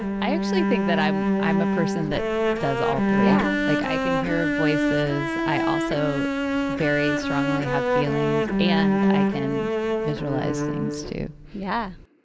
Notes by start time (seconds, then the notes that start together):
0.00 G3
2.17 A3
2.57 A#3
2.97 G3
3.42 D4
3.83 C4
4.26 D4
5.07 E4
5.94 C#4
6.81 D4
7.21 C#4
7.63 B3
8.05 A3
8.50 G3
9.31 A3
10.19 D3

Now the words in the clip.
I actually think that I'm I'm a person that does all three. Yeah. Like I can hear voices. I also very strongly have feelings and I can visualize things too. Yeah.